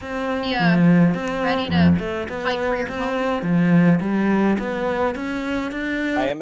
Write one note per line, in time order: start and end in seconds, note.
0.01 0.58 C4
0.58 1.14 F3
1.14 1.69 C4
1.69 1.97 F2
1.99 2.27 A3
2.28 2.85 B3
2.88 3.42 C4
3.42 3.99 F3
4.00 4.57 G3
4.59 5.15 B3
5.15 5.71 C#4
5.71 6.28 D4